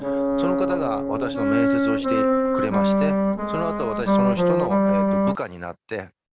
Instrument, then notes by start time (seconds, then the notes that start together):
bassoon
0.00 C#3
1.33 C#4
2.03 C4
2.70 G3
3.36 G#3
4.05 G3
4.35 F3
4.68 G3